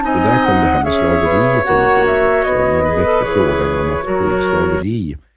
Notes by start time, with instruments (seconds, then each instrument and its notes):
0.00 bassoon C4, clarinet D#4, oboe D#5, flute G#5
0.44 flute F#5
0.82 bassoon C#4, clarinet G#4, oboe C#5, flute E5
1.22 bassoon B3
1.63 bassoon A#3, clarinet F#4, flute F#5
2.06 flute E5
2.43 bassoon B3, flute D#5
2.84 clarinet G#4, oboe B4
3.05 clarinet A4
3.22 bassoon E3, clarinet G#4, flute C#5
4.03 bassoon F#3, clarinet F#4, oboe A#4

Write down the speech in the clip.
Och där kom det här med slaveriet in i bilden också, när de väckte frågan om att det pågick slaveri